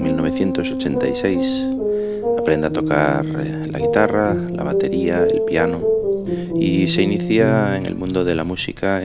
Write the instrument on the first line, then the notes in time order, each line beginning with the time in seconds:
tuba
0.00 C4
0.92 B3
1.34 C4
1.78 G#3
2.22 A#3
2.66 D#3
3.79 A#3
4.27 F3
4.69 G3
5.14 A3
5.56 A#3
5.81 A3
6.02 G3
6.26 F3
6.49 E3
6.94 F3
7.38 C3